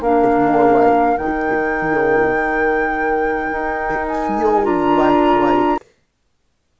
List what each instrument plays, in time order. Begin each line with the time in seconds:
0.00 bassoon A#3, clarinet D4, oboe A#4, flute F5
1.17 bassoon D#3, clarinet D#4, flute G5
3.52 bassoon D#4
4.07 flute G#5
4.62 bassoon D4, clarinet F4, flute A#5